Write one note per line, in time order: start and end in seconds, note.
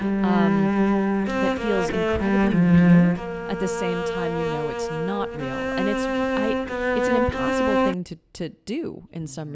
0.00 1.26 G3
1.26 1.56 C4
1.56 1.88 A#3
1.91 2.20 A3
2.20 2.51 G3
2.52 3.16 F3
3.16 5.39 A#3
5.39 6.67 C4
6.68 7.32 B3
7.33 7.94 C4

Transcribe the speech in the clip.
Um, that feels incredibly real at the same time you know it's not real. And it's i it's an impossible thing to to do in some mm-hmm.